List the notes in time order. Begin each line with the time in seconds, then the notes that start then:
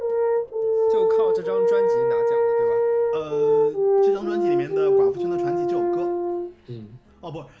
0.00 A#4
0.51 A4
1.42 A#4
3.28 A4
3.73 G4
4.21 F4
4.68 G4
5.15 F4